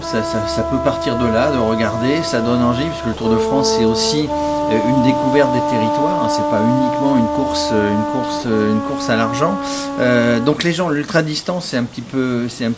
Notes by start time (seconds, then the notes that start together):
0.00 E4
3.19 A3
4.24 D4
8.48 C#4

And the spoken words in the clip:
Ça, ça, peut partir de là, de regarder. Ça donne envie, puisque le Tour de France, c'est aussi une découverte des territoires. Hein, c'est pas uniquement une course, euh, une course, euh, une course à l'argent. donc les gens, l'ultra distance, c'est un petit peu,